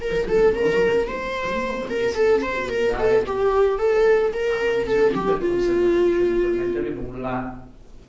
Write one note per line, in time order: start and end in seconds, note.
0.00 0.27 A#4
0.28 0.55 A4
0.55 1.07 A#4
1.07 1.88 C5
1.89 2.14 A#4
2.14 2.42 A4
2.42 2.69 C5
2.69 2.96 A#4
2.98 3.25 A4
3.26 3.78 G4
3.78 4.32 A4
4.33 4.86 A#4
4.86 5.14 A4
5.14 5.40 G4
5.40 7.02 F4